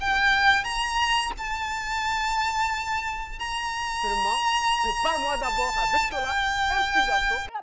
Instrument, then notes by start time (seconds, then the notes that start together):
violin
0.00 G5
0.64 A#5
1.37 A5
3.39 A#5
5.42 A5
6.11 G5